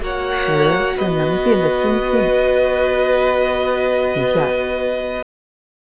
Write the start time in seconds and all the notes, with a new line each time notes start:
0.00 A#3 F#4 C#5 F#5
0.96 B3 B4 D#5